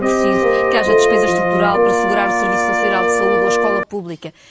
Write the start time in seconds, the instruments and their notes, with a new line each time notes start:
0.00 tuba C4, trombone G4, horn C5, trumpet D#5
0.42 tuba A#3
0.85 tuba A3, trombone F4
1.27 tuba F3
1.71 tuba A#3, horn A#4, trumpet D5